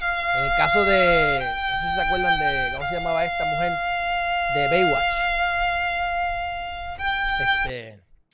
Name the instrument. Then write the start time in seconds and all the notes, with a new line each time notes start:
violin
0.00 F5
1.39 G5
2.80 F5
6.98 G5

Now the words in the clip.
en el caso de, no sé si se acuerdan de, ¿cómo se llamaba esta mujer? De Baywatch. Este,